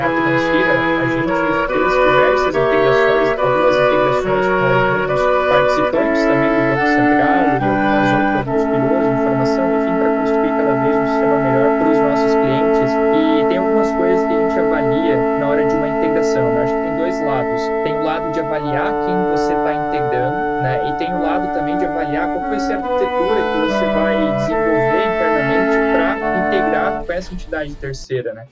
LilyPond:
<<
  \new Staff \with { instrumentName = "flute" } { \time 4/4 \tempo 4 = 71 b'4. cis''8 d''4 e''4 | d''4 cis''4 d''4 e''4 | fis''4 g''4 e''2~ | e''1~ |
e''1~ | e''2 fis''2~ | fis''1 | e''2. fis''4 | }
  \new Staff \with { instrumentName = "oboe" } { \time 4/4 gis'4. ais'8 b'4 cis''4 | b'4 ais'4 b'4 a'4~ | a'4 b'4 a'2~ | a'1~ |
a'1~ | a'1~ | a'2. b'4~ | b'4 a'2. | }
  \new Staff \with { instrumentName = "clarinet" } { \time 4/4 e'2 fis'4 g'4 | fis'2. e'4 | d'8 cis'8 d'4 cis'2~ | cis'1~ |
cis'1~ | cis'2 d'2~ | d'1~ | d'2 cis'4 a4 | }
  \new Staff \with { instrumentName = "bassoon" } { \time 4/4 e2 b4 ais4 | b4 fis4 b4 cis'4 | d'4 g4 a2~ | a1~ |
a1~ | a2 d2~ | d4 d'4. cis'8 b8 a8 | g4 a2 d4 | }
>>